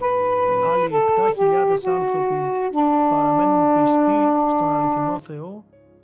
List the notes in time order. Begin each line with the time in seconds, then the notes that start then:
0.00 B4
0.89 A4
1.33 G4
1.80 F#4
2.70 D4